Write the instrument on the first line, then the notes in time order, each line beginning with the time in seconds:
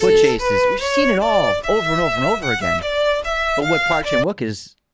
violin
0.00 A4
0.38 B4
0.79 C#5
1.21 D5
1.63 E5
2.41 F#5
2.61 E5
2.82 D5
3.24 E5
3.62 F5
4.04 D5